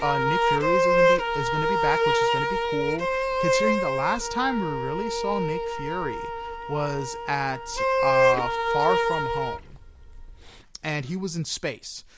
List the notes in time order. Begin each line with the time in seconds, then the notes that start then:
0.00 A#4
0.61 C5
1.18 A#4
2.98 C5
4.18 A#4
7.76 C5
8.38 A#4